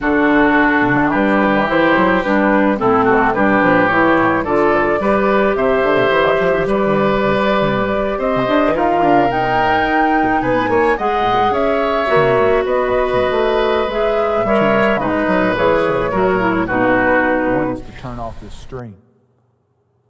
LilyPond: <<
  \new Staff \with { instrumentName = "flute" } { \time 4/4 \tempo 4 = 108 a'2 b'4 c''4 | b'4 a'4 b'4 cis''4 | d''2 e''2 | d''2~ d''8. dis''4 f''16~ |
f''8. g''2 gis''4 fis''16~ | fis''8. e''2 dis''4~ dis''16~ | dis''4 e''2 dis''4 | cis''2 b'2 | }
  \new Staff \with { instrumentName = "oboe" } { \time 4/4 fis'2 g'2~ | g'4 e'8 fis'8 g'2 | a'4 b'4 c''2 | b'2~ b'8. c''4 ais'16~ |
ais'2~ ais'8. b'8 cis''8 dis''16~ | dis''8. cis''2 b'4~ b'16~ | b'2 cis''4 b'4~ | b'4 ais'4 fis'2 | }
  \new Staff \with { instrumentName = "clarinet" } { \time 4/4 d'2. e'4 | d'4 c'4 d'4 e'4 | f'4 g'2.~ | g'2.~ g'8. f'16~ |
f'8. dis'2. gis'16~ | gis'4.~ gis'16 fis'2~ fis'16~ | fis'4 gis'4 ais'4 dis'4 | gis'4 fis'8 e'8 dis'2 | }
  \new Staff \with { instrumentName = "bassoon" } { \time 4/4 d2 g4 e8 fis8 | g4 a4 g8 f8 e4 | d4 g4 c8 d8 e8 f8 | g2~ g8. c'8 d'8 dis'16~ |
dis'16 d'8 dis'2 b8 ais8 gis16~ | gis8. cis'4 ais4 b4~ b16 | a4 gis4 g4 gis8 fis8 | e4 fis4 b,2 | }
>>